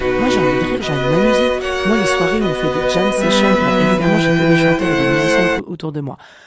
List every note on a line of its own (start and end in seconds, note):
0.00 0.80 B2
0.00 0.78 D#4
0.00 0.78 F#4
0.00 0.78 B4
0.80 1.59 B3
0.80 3.21 F#4
0.80 1.60 B4
0.80 1.60 D#5
1.59 2.39 A#3
1.59 2.40 C#5
1.59 2.40 F#5
2.39 3.16 B3
2.39 4.78 B4
2.39 3.20 D#5
3.16 3.56 G3
3.16 4.01 B3
3.16 4.00 E5
3.60 4.00 F#3
4.01 4.79 E3
4.01 5.60 E4
4.01 4.80 G5
4.78 5.58 A3
4.78 5.58 C5
4.78 5.60 F#5